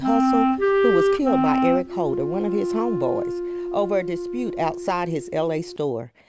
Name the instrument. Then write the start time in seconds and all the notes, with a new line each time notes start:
clarinet
0.00 C4
0.58 G4
1.22 C4
1.82 F4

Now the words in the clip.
Hussle, who was killed by Eric Holder, one of his homeboys, over a dispute outside his LA store.